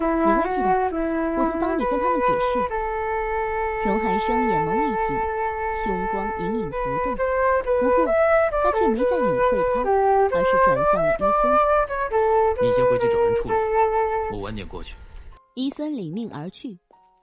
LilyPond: \new Staff \with { instrumentName = "flute" } { \time 4/4 \tempo 4 = 134 e'4 fis'4 e'2 | b'2 a'2~ | a'1~ | a'2. b'4 |
c''4 b'4 e''4 d''8 a'8 | b'2 g'4 c''4 | d''8 e''8 d''4. cis''8 a'4 | b'4 ais'4 a'2 | }